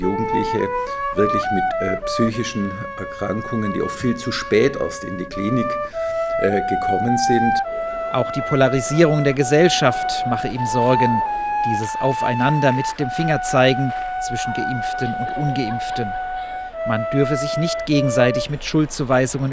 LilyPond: \new Staff \with { instrumentName = "flute" } { \time 4/4 \tempo 4 = 104 a'4 b'8 cis''8 d''8 fis''8 e''8 d''8 | cis''1~ | cis''4~ cis''16 d''4 e''4 fis''8.~ | fis''16 g''4 e''2~ e''8.~ |
e''16 fis''2 a''4~ a''16 gis''8~ | gis''8 a''2 fis''4.~ | fis''1~ | fis''4 e''2 d''4 | }